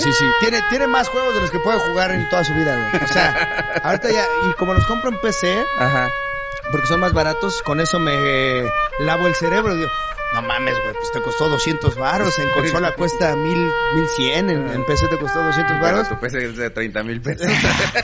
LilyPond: \new Staff \with { instrumentName = "oboe" } { \time 4/4 \tempo 4 = 118 ais'4 gis'8 ais'8 c''4 ais'4 | gis'1 | ais'4 dis''4 cis''2~ | cis''4 d''4 ais'4 dis''4~ |
dis''4 d''8 c''4 ais'8 dis''4 | d''8 c''4 ais'2 c''8~ | c''4. ais'2~ ais'8~ | ais'4 c''4 g'2 | }